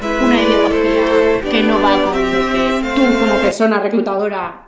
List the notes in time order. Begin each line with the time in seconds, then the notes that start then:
0.00 G#3 E4 B4 E5
0.37 D5
0.68 A3 A4 C5
1.40 B3 D4 G4 D5
2.12 C4 E5
2.81 A3 C5 F5